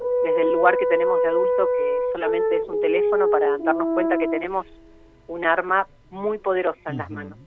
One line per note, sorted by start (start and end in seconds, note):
0.00 2.21 B4
2.21 2.66 A4
2.69 3.58 G#4
3.58 4.48 E4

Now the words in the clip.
desde el lugar que tenemos de adulto que solamente es un teléfono para darnos cuenta que tenemos un arma muy poderosa en las manos.